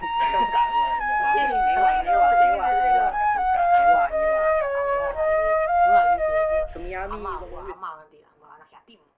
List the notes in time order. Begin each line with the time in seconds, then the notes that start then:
0.00 A#5
0.99 G#5
1.50 F#5
2.05 F5
2.59 F#5
3.11 G#5
3.37 F#5
3.56 F5
4.10 D#5
4.61 C#5
5.15 D#5
5.66 F5
6.17 D#5